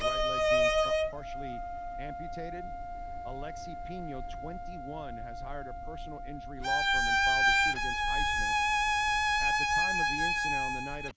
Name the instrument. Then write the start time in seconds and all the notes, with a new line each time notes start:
violin
0.00 D#5
1.11 F5
6.64 G5
7.75 G#5